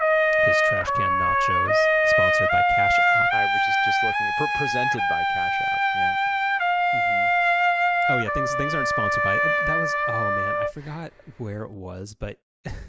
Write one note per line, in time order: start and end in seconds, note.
0.00 0.82 D#5
0.86 1.67 C#5
1.67 2.49 D#5
2.49 3.31 F5
3.31 4.13 G5
4.13 4.95 G#5
4.97 6.59 G5
6.59 8.24 F5
8.27 10.73 D5